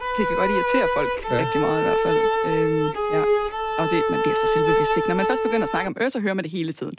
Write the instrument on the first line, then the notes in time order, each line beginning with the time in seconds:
violin
0.00 B4
1.23 A4
2.94 G#4
3.50 A4